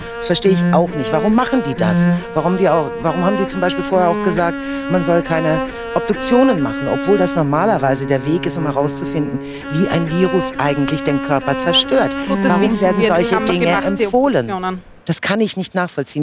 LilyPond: \new Staff \with { instrumentName = "cello" } { \time 4/4 \tempo 4 = 137 ais4 f4 a4 ais4 | f4 ais2 c'4 | cis'4 gis4 cis'2 | c'4 ais4 c'4 cis'4~ |
cis'4 cis2.~ | cis2 cis'4 c'4 | cis'2 c'4 cis'4 | g4 gis4 ais8 c'8 cis'4 | }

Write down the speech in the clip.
Das verstehe ich auch nicht. Warum machen die das? Warum, die auch, warum haben die zum Beispiel vorher auch gesagt, man soll keine Obduktionen machen, obwohl das normalerweise der Weg ist, um herauszufinden, wie ein Virus eigentlich den Körper zerstört. Gut, Warum werden solche Dinge gemacht, empfohlen? Das kann ich nicht nachvollziehen.